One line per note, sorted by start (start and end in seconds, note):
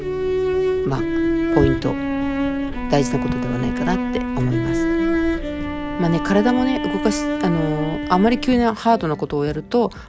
0.00 0.90 F#4
0.96 1.82 E4
1.82 2.71 C#4
2.73 4.51 B3
4.51 5.41 E4
5.41 8.54 D4